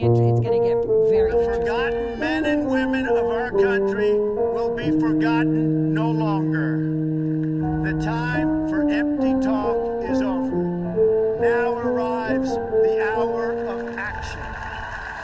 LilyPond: \new Staff \with { instrumentName = "tuba" } { \time 4/4 \tempo 4 = 137 ais,4 ais4 a4 ais4~ | ais4 dis'8 d'8 c'4 ais4 | g4 gis4 ais4 dis4~ | dis1~ |
dis2. dis'4 | d'4 c'4 ais4 c'4 | f4 a4 ais4 b4 | c'8 ais8 a4 ais2 | }